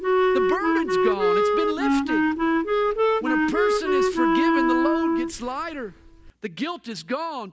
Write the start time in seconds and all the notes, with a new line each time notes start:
0.00 F#4
0.59 E4
0.84 F#4
1.16 G#4
1.76 C#4
2.04 D#4
2.36 E4
2.64 G#4
2.95 A4
3.21 D#4
3.51 G#4
3.82 F#4
4.12 E4